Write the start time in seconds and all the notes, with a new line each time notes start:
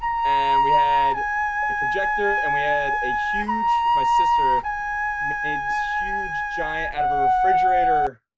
0.00 A#5
1.13 G#5
3.46 A#5
4.63 G#5
6.94 F#5